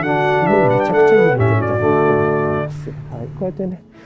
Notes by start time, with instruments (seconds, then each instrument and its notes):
0.00 tuba D3, trombone D4, horn F#4, trumpet F#5
0.46 tuba G3, horn B4, trumpet E5
0.69 trumpet F#5
0.80 trumpet G5
0.89 tuba A3, horn A4, trumpet F#5
1.14 trombone B3
1.34 tuba A2, trombone C#4, horn G4, trumpet E5
1.57 horn F#4, trumpet D5
1.79 tuba D3, trombone A3